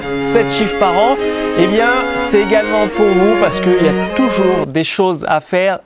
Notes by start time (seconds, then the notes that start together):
0.00 C#3 C#4 G#4 F5
0.60 C#4
1.16 C4 D#4 D#5
1.75 B3 C#4 F5
2.31 A#3 A#4 F#5
2.61 D#4 C5
2.91 F4 C#5 F5
3.20 G#3
3.49 F#3 A#4 D#5
3.78 C5
3.95 A#4
4.07 G#3 G#4 C5
4.35 F#4